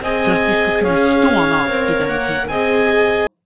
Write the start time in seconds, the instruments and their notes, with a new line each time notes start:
0.00 double bass C4, viola G#4, clarinet D#5, oboe G#5
0.82 double bass C#4, clarinet C#5, oboe F5
1.66 double bass C4, viola A#4
2.07 double bass A#3, oboe F#5
2.47 double bass C4, viola G#4, clarinet D#5, oboe G#5